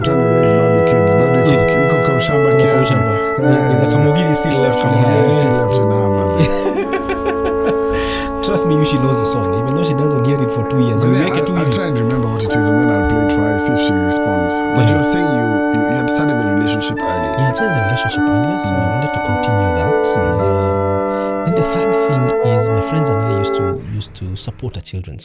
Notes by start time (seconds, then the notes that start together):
0.00 E3 B3 G#4 E5
2.26 A3 C#4 A4
3.39 D4 F#5
4.00 C#4
4.52 B3 B4
5.10 A3
5.66 G3 E5
6.78 A3 C#4 A4
12.46 D4 F#5
16.96 C#4 E4 A5
17.56 G5
18.11 D4 F#5
18.66 C#4
19.25 B3 B4
19.83 A3
20.38 G3 E5
21.49 A3 C#4 A4
22.37 B3
22.64 C#4
23.25 G4